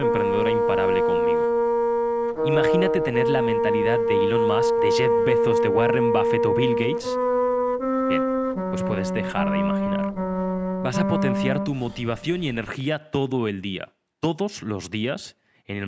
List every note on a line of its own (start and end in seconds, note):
0.00 2.34 A#3
2.35 3.11 D#3
3.11 7.01 A#3
7.02 7.78 B3
7.78 8.55 C4
8.55 9.33 F#3
9.34 10.12 G3
10.15 10.91 F#3
10.91 11.69 G3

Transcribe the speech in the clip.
emprendedora imparable conmigo. Imagínate tener la mentalidad de Elon Musk, de Jeff Bezos, de Warren Buffett o Bill Gates. Bien, pues puedes dejar de imaginar. Vas a potenciar tu motivación y energía todo el día, todos los días, en el